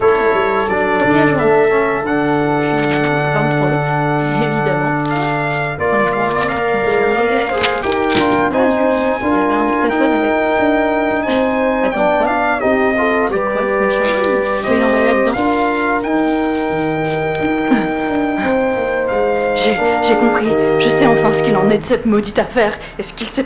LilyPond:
<<
  \new Staff \with { instrumentName = "trumpet" } { \time 4/4 \tempo 4 = 88 cis''4 d''4 e''4 fis''4~ | fis''2.~ fis''8 f''8~ | f''8 d''8 f''16 d''16 f''2 g''8~ | g''8 gis''2 g''4.~ |
g''8 gis''4 g''8 f''8 dis''4 d''8~ | d''4. dis''4 f''4 g''8~ | g''1 | f''2 dis''2 | }
  \new Staff \with { instrumentName = "horn" } { \time 4/4 a'1~ | a'1~ | a'8 d''2~ d''8 c''8 ais'8~ | ais'8 c''4 ais'2~ ais'8~ |
ais'8 c''4 d''4 g'8 a'8 b'8~ | b'4. c''4 ais'4.~ | ais'2. c''4~ | c''4 ais'8 gis'8 g'2 | }
  \new Staff \with { instrumentName = "trombone" } { \time 4/4 e'4 d'4. cis'8 d'4~ | d'1~ | d'8 f'4 ais'4. gis'8 g'8 | f'8 dis'4 f'4 dis'4.~ |
dis'4. d'4 dis'8 f'8 g'8~ | g'2~ g'8 f'4 dis'8~ | dis'1~ | dis'4 d'4 ais2 | }
  \new Staff \with { instrumentName = "tuba" } { \time 4/4 a8 g8 fis8 d8 a4 d4~ | d1~ | d8 ais4. gis8 ais4 dis'8 | d'8 c'4 d'4 dis'4 d'8~ |
d'8 c'4 b4 c'4 g8~ | g4. c'4 d'4 dis'8~ | dis'8 dis4 dis'4 d'8 c'8 ais8 | gis4 ais4 dis2 | }
>>